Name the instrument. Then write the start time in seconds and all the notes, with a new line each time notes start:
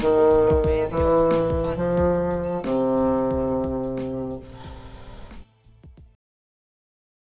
bassoon
0.00 D#3
0.90 E3
1.76 F3
2.63 C3